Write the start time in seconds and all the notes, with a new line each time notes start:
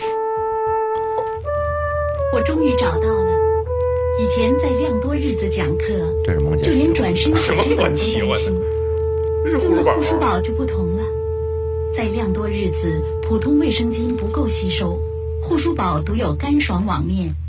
0.00 A4
1.44 D5
2.17 C#5
2.56 B4
2.92 A4
3.66 B4
5.12 A4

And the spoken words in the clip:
我终于找到了。以前在量多日子讲课，这是萌姐就连转身什么乱写日本都七八糟担心。这是用了护舒宝护舒宝就不同了，在量多日子，普通卫生巾不够吸收，护舒宝独有干爽网面，